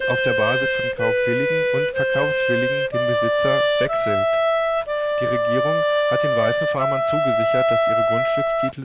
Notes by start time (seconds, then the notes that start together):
0.00 C5
0.97 B4
1.93 C5
2.91 D5
3.88 E5
4.86 D5
6.77 E5